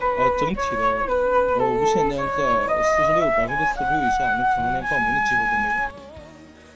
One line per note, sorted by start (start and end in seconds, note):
0.00 0.52 B4
0.56 1.08 C#5
1.08 1.59 B4
1.59 2.12 A4
2.17 2.68 C#5
2.68 3.19 D#5
3.19 3.46 E5
3.48 3.75 G#5
3.75 4.81 F#5
4.81 5.88 G#5